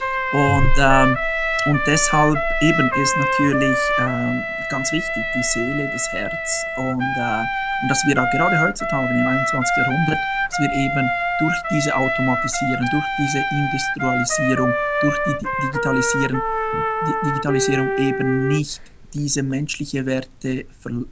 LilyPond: \new Staff \with { instrumentName = "trumpet" } { \time 4/4 \tempo 4 = 103 c''4. d''8 e''4 d''4 | e''4 c''4 d''4 e''4~ | e''1 | g''2 f''4 e''4~ |
e''8 f''8 g''4 f''2 | e''4. f''8 g''2 | f''8 dis''8 d''4. c''8 ais'4 | a'2 g'2 | }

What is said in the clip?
Und, ähm, und deshalb eben ist natürlich ähm, ganz wichtig die Seele, das Herz und, äh, und dass wir auch gerade heutzutage im 21. Jahrhundert, dass wir eben durch diese Automatisierung, durch diese Industrialisierung, durch die Digitalisierung, die Digitalisierung eben nicht diese menschlichen Werte ver